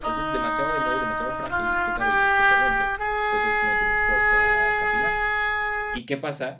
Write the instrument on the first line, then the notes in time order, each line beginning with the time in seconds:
oboe
0.03 D#4
1.49 F4
1.99 G4
2.99 G#4